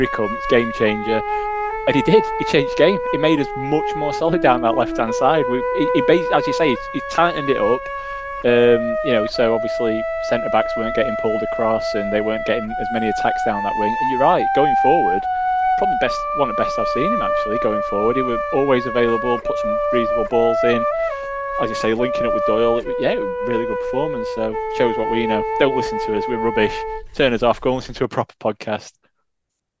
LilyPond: \new Staff \with { instrumentName = "flute" } { \time 4/4 \tempo 4 = 71 cis''4 gis'4 a'4 b'4 | gis'4 e'4 b'2 | cis''2 dis''4 e''4~ | e''2. fis''4 |
a''4 g''4 fis''4 d''4~ | d''2 cis''4 d''4 | e''8 d''16 e''16 cis''4 d''4 b'4~ | b'4 a'2. | }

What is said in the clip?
he comes, game changer. And he did. He changed game. He made us much more solid down that left hand side. We, he, he, as you say, he, he tightened it up um, you know, so obviously centre backs weren't getting pulled across and they weren't getting as many attacks down that wing. And you're right, going forward, probably best one of the best I've seen him actually going forward. He was always available, put some reasonable balls in. As you say, linking up with Doyle, it, yeah, it really good performance. So shows what we know. Don't listen to us, we're rubbish. Turn us off. Go listen to a proper podcast.